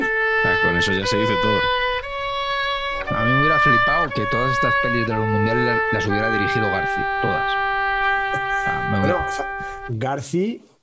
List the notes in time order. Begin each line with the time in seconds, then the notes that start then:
0.00 A4
1.01 B4
2.02 C#5
3.06 D5
4.09 C#5
5.09 A4
6.08 G4